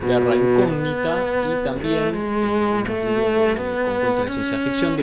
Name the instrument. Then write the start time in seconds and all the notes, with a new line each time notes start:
cello
0.01 B2
0.68 B3
1.82 A3
2.13 G#3
2.87 A3
3.56 B3
4.27 C#4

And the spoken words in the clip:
Terra Incógnita y también eh, unos libros de, con cuentos de ciencia ficción, de